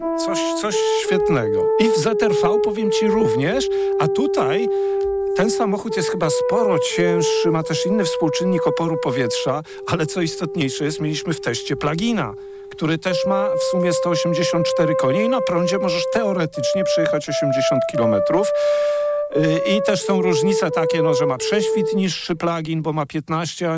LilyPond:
\new Staff \with { instrumentName = "horn" } { \time 4/4 \tempo 4 = 87 e'4 a'8 gis'8 a'4 gis'4 | a'4 g'2.~ | g'8 a'8 b'4 a'4 b'4~ | b'2 g'2~ |
g'2. c''4~ | c''1 | d''4 e''4 d''2 | cis''4 a'4 b'4 a'4 | }